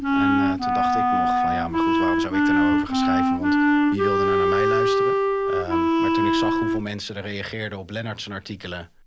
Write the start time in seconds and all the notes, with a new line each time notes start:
0.00 C#4
0.57 B3
1.70 E4
2.29 D4
2.86 C4
3.39 D4
3.96 G4
5.67 E4